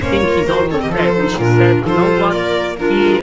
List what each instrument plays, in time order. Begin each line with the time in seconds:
0.00 double bass A#3, clarinet C#4, viola C5, violin C#5
0.21 clarinet F4, viola A#4
0.45 double bass D#3, clarinet F#4, violin C5
0.70 clarinet C4, viola A4, violin C#5
0.80 viola G4, violin D#5
0.88 double bass F3, clarinet F4, viola A4
0.96 violin C5
1.16 clarinet D#4
1.37 double bass A#2, clarinet D4, viola F4, violin A#4
1.85 double bass F3, clarinet F4, viola A4, violin C5
2.30 double bass A#3, viola A#4, violin D5
2.76 clarinet D4, viola F4, violin A#4
3.01 double bass G#3